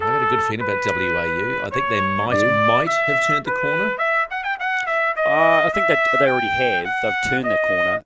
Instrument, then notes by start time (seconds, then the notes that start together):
trumpet
0.00 A4
0.59 B4
1.70 C#5
2.30 D5
2.86 E5
3.45 B4
3.98 E5
4.30 F#5
4.43 G5
4.59 F#5
4.86 E5
5.16 D#5
5.73 E5
6.26 G5
6.84 F#5
7.42 D#5